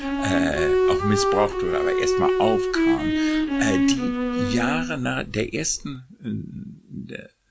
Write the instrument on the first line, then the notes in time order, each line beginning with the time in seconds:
viola
0.00 C#4
0.54 F#4
0.99 G4
1.51 F#4
2.75 E4
2.97 D#4
3.47 C#4
3.97 B3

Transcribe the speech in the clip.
äh, auch missbraucht wurde, aber erstmal aufkam, äh, die Jahre nach der ersten äh, der